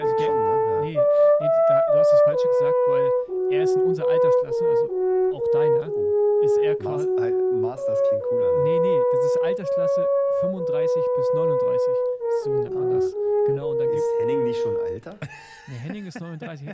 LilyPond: \new Staff \with { instrumentName = "horn" } { \time 4/4 \tempo 4 = 128 a'2 d''4 e''4 | d''4 b'2 fis'4~ | fis'8 b'4 ais'4 fis'4 ais'8~ | ais'8 gis'2 fis'4.~ |
fis'8 cis''4 b'2~ b'8~ | b'8 cis''2 b'4.~ | b'2 ais'8 gis'8 fis'4 | gis'4 ais'2. | }